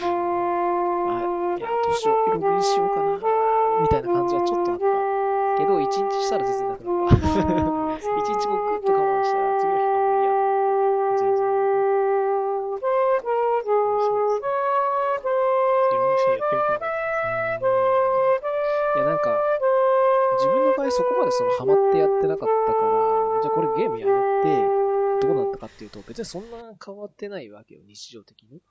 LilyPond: \new Staff \with { instrumentName = "saxophone" } { \time 4/4 \tempo 4 = 75 f'2 ais'8 a'8 g'4 | a'4 f'4 g'2~ | g'8 f'8 dis'4 gis'4 g'4~ | g'1 |
c''8 ais'8 gis'4 cis''4 c''4~ | c''8 d''8 e''4 c''4 d''4~ | d''8 c''4. b'4 g'4 | a'2 g'2 | }